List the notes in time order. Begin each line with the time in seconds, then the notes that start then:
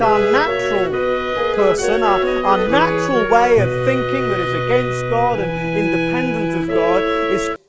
0.00 G#3 G#4 B4 E5
0.44 A#3 F#4 C#5
0.90 B3 B4 D#5
1.35 A#3 G#4
1.56 G#3 E5
1.77 A#3 F#4 C#5 F#5
2.04 E5
2.21 B3 D#5
2.44 G#4 B4
2.56 A4
2.66 E3 G#4 C#5
3.10 F#3 F#4 A#4
3.56 B2 B4 D#5
5.33 E3 E4 G#5
6.67 A3 C#5 E5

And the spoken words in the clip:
our natural person, our, our natural way of thinking that is against God and independent of God, is